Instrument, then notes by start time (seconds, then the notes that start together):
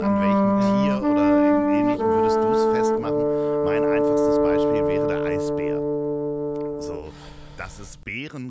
bassoon
0.00 G3
1.00 D4
1.98 A3
3.00 D3